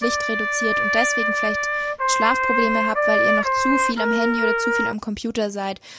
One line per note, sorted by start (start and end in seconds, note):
0.00 1.97 D5
1.99 2.95 C5
2.95 3.44 D5
3.44 3.93 C5
3.97 4.93 A#4